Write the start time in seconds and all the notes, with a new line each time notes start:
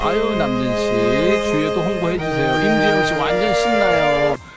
0.00 G#3 G#4 C5 D#5
2.16 D#3 A#4 D#5 G5
3.25 A#3 D5 F5
4.08 G#4